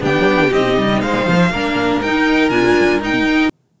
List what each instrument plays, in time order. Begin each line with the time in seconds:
0.00 cello B3, viola D4, violin G4 G5
0.50 cello C4, viola D#4, violin D#5
0.77 cello G3
1.01 cello G#3, violin C5 F5
1.25 cello F3
1.50 cello A#3, viola D4, violin A#4
2.02 cello D#4, viola D#4, violin G5
2.49 cello D4, viola F4, violin G#5
2.99 cello D#4, viola D#4, violin G5